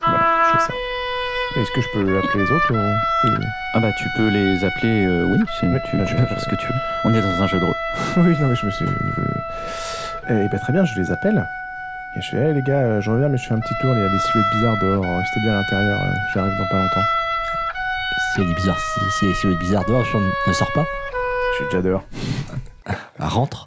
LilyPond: \new Staff \with { instrumentName = "oboe" } { \time 4/4 \tempo 4 = 88 e'4 b'2 cis''8 d''8 | e''4 fis''2. | e''1~ | e''2. fis''4~ |
fis''1 | e''2 fis''2 | e''2 fis''4 dis''4~ | dis''4 cis''2 b'4 | }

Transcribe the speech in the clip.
Voilà, je fais ça. Est-ce que je peux appeler les autres ou... et- Ah bah tu peux les appeler, euh, oui, c'est- Oui, tu, bah, tu peux faire ce que tu veux. On est dans un jeu de rôle. Oui, non, mais je me suis. Eh ben très bien, je les appelle. Et je fais, hey, les gars, euh, je reviens, mais je fais un petit tour. Il y a des silhouettes bizarres dehors. Restez bien à l'intérieur. euh, J'arrive dans pas longtemps. S'il y a des bizarres, s'il y a des silhouettes bizarres dehors, je ne sors pas. Je suis déjà dehors. Rentre.